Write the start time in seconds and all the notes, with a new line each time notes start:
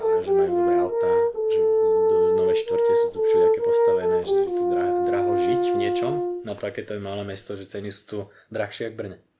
0.00 A4
0.26 G4
0.47 F4
0.88 A#4
1.34 A4
2.66 A#4
3.15 A4
3.59 A#4
4.01 A4
4.26 G4
4.46 F4